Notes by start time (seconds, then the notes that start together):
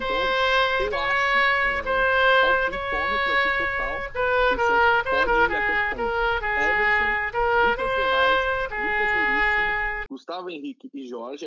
0.00 C5
0.91 C#5
1.85 C5
2.71 C#5
4.14 B4
4.57 A#4
5.05 C5
5.26 A#4
5.48 G#4
5.97 A#4
6.41 G#4
7.33 A#4
7.77 C5
8.70 G#4